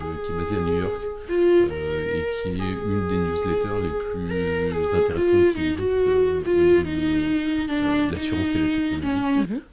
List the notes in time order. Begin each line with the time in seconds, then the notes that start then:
0.00 G#4
1.28 F4
1.70 A#4
2.59 G#4
4.29 A#4
4.71 G#4
5.16 F4
5.55 D#4
5.78 F#4
6.45 F4
6.85 D#4
7.68 D4
8.15 D#4
9.02 C#4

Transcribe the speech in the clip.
qui est basé à New York et qui est une des newsletters les plus intéressantes qui existent au niveau de, l'assurance et la technologie. Mhm.